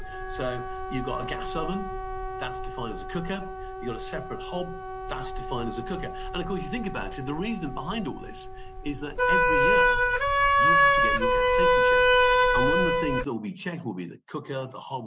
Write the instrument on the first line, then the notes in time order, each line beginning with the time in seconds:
oboe
0.00 F#4
9.18 B4
10.19 C#5
11.20 B4